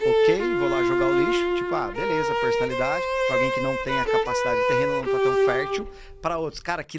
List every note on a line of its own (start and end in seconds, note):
0.00 0.38 A4
0.38 1.94 F4
1.94 2.69 A#4
2.69 3.86 C5
3.86 4.06 B4
4.06 4.25 A4
4.25 5.03 B4
5.04 5.82 G4